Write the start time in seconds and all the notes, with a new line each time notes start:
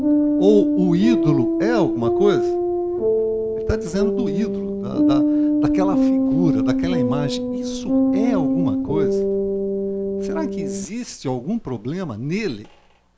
0.00 D4
1.01 E4
2.00 F4
2.98 A3
3.93 G3
4.95 D4
5.91 C4
6.89 B3
7.87 C4
8.87 G3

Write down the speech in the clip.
Ou o ídolo é alguma coisa? Ele está dizendo do ídolo, da, da, daquela figura, daquela imagem, isso é alguma coisa? Será que existe algum problema nele?